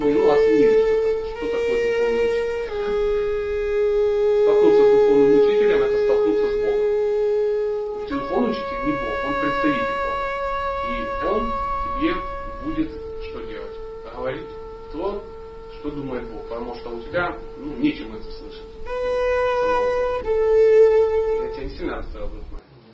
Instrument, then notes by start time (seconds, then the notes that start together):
viola
0.00 A4
1.35 A#4
2.68 G#4
8.10 C#5
12.80 A4
18.86 B4
20.24 A4